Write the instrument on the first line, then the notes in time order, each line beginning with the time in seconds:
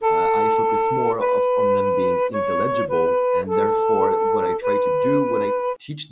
saxophone
0.01 A4
1.18 B4
2.31 C#5
2.87 B4
3.46 A4
4.61 B4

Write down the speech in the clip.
Uh, I focus more of, on them being intelligible, and therefore, what I try to do when I teach